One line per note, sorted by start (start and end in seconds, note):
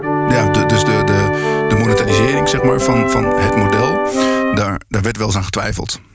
0.00 1.83 D3
0.00 1.40 D4
0.00 1.82 F#4
0.00 2.76 D5
1.40 1.84 A3
1.82 2.06 G3
1.82 2.07 B3
1.82 4.57 G4
2.06 2.29 A3
2.06 2.31 C4
2.32 2.55 B3
2.32 2.55 D4
2.55 2.78 G3
2.55 2.77 B3
2.77 3.22 C4
2.77 3.23 C4
2.77 3.21 E5
3.21 4.11 B3
3.21 4.14 D4
3.21 4.13 D5
4.11 4.57 C4
4.11 4.58 C4
4.11 4.58 D#5